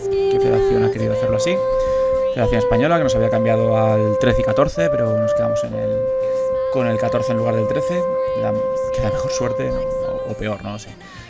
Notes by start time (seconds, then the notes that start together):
0.00 G4
0.97 C5
2.39 B4
2.87 C5
4.74 D5
5.71 C5